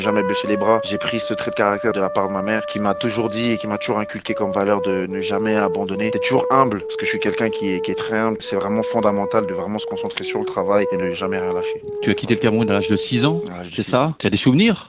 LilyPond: \new Staff \with { instrumentName = "horn" } { \time 4/4 \tempo 4 = 142 b'4 cis''4 d''2~ | d''1~ | d''2 cis''4 b'4 | a'2 b'2 |
a'1 | b'2. ais'4 | fis'4 b'4. a'4. | gis'4 a'2 gis'4 | }